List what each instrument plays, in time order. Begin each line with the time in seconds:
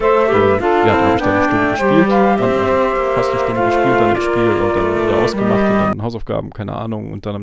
0.00 cello A3, clarinet A4, saxophone C5, flute E5
0.27 clarinet G4, saxophone B4
0.59 cello D4, clarinet F4, saxophone A4, flute F5
0.88 cello C4, clarinet E4
1.18 cello B3, clarinet D4, saxophone D5, flute G5
1.51 cello A3
1.77 cello G3, clarinet G4, saxophone C5
2.06 saxophone B4, flute F5
2.36 cello C4, saxophone C5, flute E5
2.96 cello A#3
3.55 cello A3, clarinet F4, flute F5
4.14 cello A#3, saxophone A#4, flute D5
4.78 cello A3
5.33 cello G3, clarinet G4, flute D#5